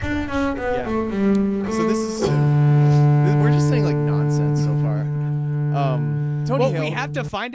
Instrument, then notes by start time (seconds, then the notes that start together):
double bass
0.02 D4
0.28 C#4
0.56 B3
0.85 A3
1.10 G3
1.66 A3
2.25 D3